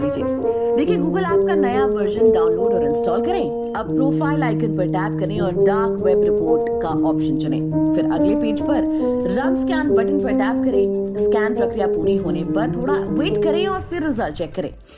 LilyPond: \new Staff \with { instrumentName = "tuba" } { \time 4/4 \tempo 4 = 140 cis'8 c'8 ais4 f4 g4 | gis4 a4 ais2~ | ais4 dis2.~ | dis8 f8 g4 gis4 ais4 |
dis2 dis'4 d'4 | dis'4 b4 c'4 g4 | c'4 g4 gis4 ais8 gis8 | g8 f8 dis8 f8 g8 dis8 gis4 | }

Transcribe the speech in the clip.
लीजिए। देखिए गूगल ऐप का नया वर्जन डाउनलोड और इंस्टॉल करें। अब प्रोफ़ाइल आइकन पर टैप करें और डार्क वेब रिपोर्ट का ऑप्शन चुनें। फिर अगले पेज पर रन स्कैन बटन पर टैप करें। स्कैन प्रक्रिया पूरी होने पर थोड़ा वेट करें और फिर रिज़ल्ट चेक करें।